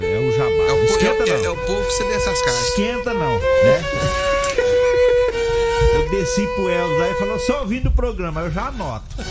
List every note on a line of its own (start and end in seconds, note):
0.00 1.52 A4
1.53 3.05 B4
3.06 3.40 A#4
3.40 3.78 C5
3.81 4.55 C#5
4.55 5.31 B4
5.31 6.06 A#4
6.06 7.58 B4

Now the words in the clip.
É o jabá. É o, esquenta é- não. é- é o povo que você dessas caixas. Esquenta não, né? Eu desci pro Elvis lá e falou, só ouvindo o programa, eu já anoto.